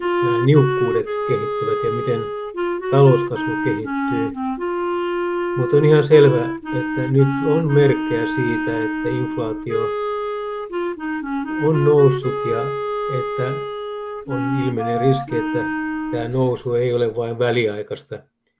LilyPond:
\new Staff \with { instrumentName = "clarinet" } { \time 4/4 \tempo 4 = 118 f'4 fis'4 gis'2~ | gis'4 f'8 fis'8 f'8 dis'4 cis'8~ | cis'8 c'8 f'2. | e'4 dis'4 cis'4 dis'4~ |
dis'2. gis'4~ | gis'4 f'8 dis'8 cis'8 dis'8 f'8 fis'8 | gis'1 | cis'4 ais4 dis'2 | }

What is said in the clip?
nämä niukkuudet kehittyvät ja miten talouskasvu kehittyy. Mutta on ihan selvä, että nyt on merkkejä siitä, että inflaatio on noussut ja että on ilmeinen riski, että tämä nousu ei ole vain väliaikaista.